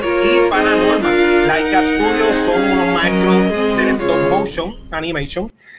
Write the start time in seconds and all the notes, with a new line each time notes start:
0.00 A#3 F4 A#4 C#5
0.51 C4 D#4 G#4 D#5
1.00 D4 F4 A#4 F5
1.50 D#4 F#5
2.01 C4 G#4
2.52 C#4 F5
3.00 F#3 A#4 D#5
3.49 G#3 C4 G#4
3.76 F#4
3.98 C#3 G#3 F4 C#5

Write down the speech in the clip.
y Paranormal. Laika Studios son unos maestros del stop motion animation.